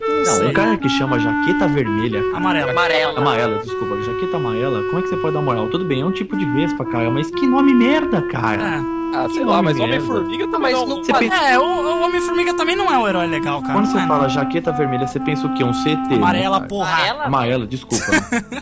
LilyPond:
\new Staff \with { instrumentName = "clarinet" } { \time 4/4 \tempo 4 = 115 a'4 e'8 cis'8 d'4. e'8 | fis'8 d'8 b'4 a'4 fis'4~ | fis'1 | d'4 e'4 f'2 |
e'1~ | e'2 f'2~ | f'4 e'4 c'2 | b4 c'2. | }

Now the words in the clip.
Não, Não, sei. um cara que chama jaqueta vermelha. Cara. Amarela. Amarela. Amarela, desculpa. Jaqueta amarela, como é que você pode dar moral? Tudo bem, é um tipo de vespa, cara, mas que nome merda, cara. É. Ah, Que sei lá, mas. Homem-Formiga também mas não... Você pensa- É, o, o Homem-Formiga também não é um herói legal, cara. Quando não você é, fala não. jaqueta vermelha, você pensa o quê? Um CT? né, Amarela, cara? porra. Amarela? Amarela, desculpa.